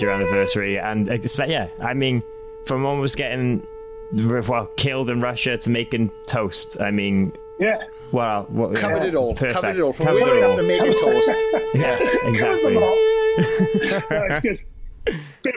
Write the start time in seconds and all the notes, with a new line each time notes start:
0.00 B4
0.57 A4
10.01 B4
10.59 A4
11.76 B4
12.36 A4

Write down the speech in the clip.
year anniversary. And expect, yeah, I mean, from almost getting well killed in Russia to making toast. I mean, Yeah. well, what, Covered yeah, it all. perfect. Covered it all. From Covered waking it up all. to making toast. Yeah, exactly. Covered them all. no, it's good. Been